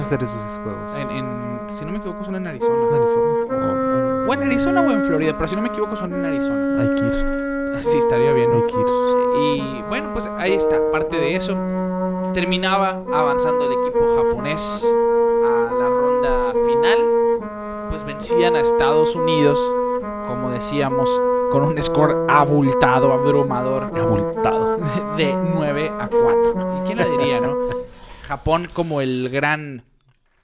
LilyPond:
\new Staff \with { instrumentName = "bassoon" } { \time 4/4 \tempo 4 = 69 gis2. ais4 | c'4 cis'4 gis4 cis'4~ | cis'4 ais4 b4 gis4 | dis8. e16 fis2 b4 |
ais8 gis8 ais4 b4 ais4 | gis4 ais4 b4 gis4 | b4 e4 b4 gis8 e8 | a8 gis8 fis8 gis8 ais8 fis8 b4 | }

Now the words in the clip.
a hacer esos juegos? En, en- si no me equivoco, son en Arizona. ¿En Arizona? O, O- o- o en Arizona o en Florida, pero si no me equivoco, son en Arizona. Hay que ir, Sí, estaría bien, ¿no? hay que ir. Y bueno, pues ahí está, parte de eso. Terminaba avanzando el equipo japonés a la ronda final. Pues vencían a Estados Unidos, como decíamos, con un score abultado, abrumador, Abultado. de 9 a 4. ¿Y quién lo diría, no? Japón como el gran...